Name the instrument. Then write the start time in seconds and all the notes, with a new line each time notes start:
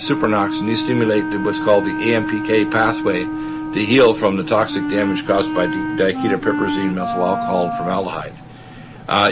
clarinet
0.00 D#4
4.67 D4
5.23 D#4
6.10 C4
6.39 D4
6.95 A#3